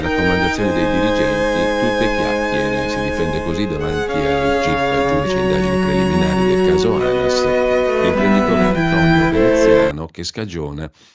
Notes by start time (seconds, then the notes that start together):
0.00 D#4 A#4 G5
0.57 G#3 C5 G#5
3.50 G#4
3.80 F#5
4.07 C#4 C#5 F5
4.65 C#3
5.23 F#3 F#4 A#5
6.98 B3 B4 D#5
7.86 A3
8.13 G3 B3 E5
8.47 F#3
8.74 E3 E4 G5
9.31 A3 A4 C5